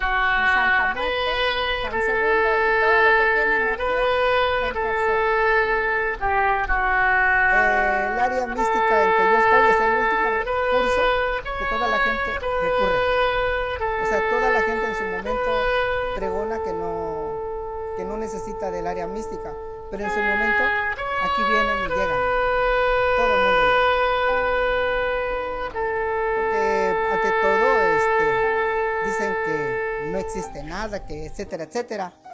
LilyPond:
\new Staff \with { instrumentName = "oboe" } { \time 4/4 \tempo 4 = 63 fis'4 b'4 a'2 | b'4 a'4. g'8 fis'4~ | fis'4 a'2 b'4 | cis''4 b'4. a'4. |
b'4 a'2.~ | a'4 gis'4 cis''4 b'4~ | b'2. a'4~ | a'1 | }